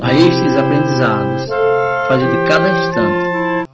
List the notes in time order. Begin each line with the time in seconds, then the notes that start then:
0.00 C3 E4 G4 C5
1.46 A3 A4 C5 F5
2.19 E3 G4 G5
2.91 F3 F4 A5
3.30 E4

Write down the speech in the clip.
a estes aprendizados, fazer de cada instante